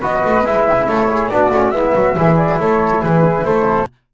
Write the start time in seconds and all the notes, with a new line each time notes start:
0.00 B3 F#4 B4 D#5
0.24 A3
0.45 G#3 E4 E5
0.88 A3 A4 C#5
1.10 G#4
1.29 B3 D4 F#4 D5
1.50 A3 C#4
1.70 G#3 B3 E4 E5
1.93 F#3 F#4
2.15 E3 E4 G#4
2.36 D5
2.59 A3 A4 C#5
3.01 E3 G#4 B4
3.44 A3 A4 C5